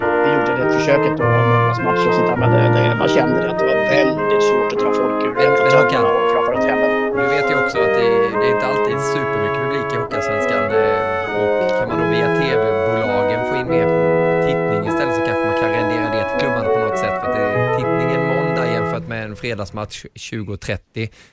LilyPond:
<<
  \new Staff \with { instrumentName = "trumpet" } { \time 4/4 \tempo 4 = 101 ais'4. c''8 d''4 c''4 | ais'2 dis''4 c''4 | gis'4 f''4 cis''4 dis''4 | f''4 dis''8 cis''8 c''4 cis''4~ |
cis''4 e''4 fis''2 | gis''4 fis''2 e''4~ | e''4 gis''2. | fis''8 e''8 dis''4 e''2 | }
  \new Staff \with { instrumentName = "horn" } { \time 4/4 f'4 g'8 a'8 ais'4 a'4 | f'4 g'8 gis'8 ais'8 g'8 gis'4 | dis'4 c''4 ais'4 gis'4~ | gis'4 ais'4 gis'2~ |
gis'4 cis''2 c''4 | gis'4 cis''4 b'8 fis'8 gis'4~ | gis'4 b'2 cis''4~ | cis''4 b'2. | }
  \new Staff \with { instrumentName = "trombone" } { \time 4/4 d'4 dis'4 f'4. dis'8 | d'4 dis'2. | c'4 f'2 dis'4 | cis'8 c'8 ais4 dis'4 e'4~ |
e'4 gis'4 a'4 dis'4 | e'2 dis'4 b4~ | b4 e'2. | fis'4. gis'16 a'16 gis'2 | }
  \new Staff \with { instrumentName = "tuba" } { \time 4/4 ais4 dis4 ais,4 f4 | ais,4 dis8 f8 g8 dis8 gis4~ | gis4 a4 ais4 c'4 | cis'4 g4 gis4 cis4~ |
cis4 cis'8 b8 a4 gis8 fis8 | e4 a4 b4 e4~ | e4 e'4. dis'8 cis'8 b8 | a8 fis8 b8 b,8 e2 | }
>>